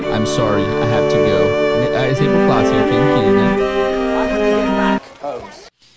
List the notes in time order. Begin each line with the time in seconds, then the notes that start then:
0.00 D3 A3 F#4 D5
2.14 G3 G4
2.20 B3
2.51 A3 C4
2.84 B3 D4
3.22 G3 B3
3.57 C4 D#5
3.94 A#3
4.30 G#3 G#4
4.63 G3 A#4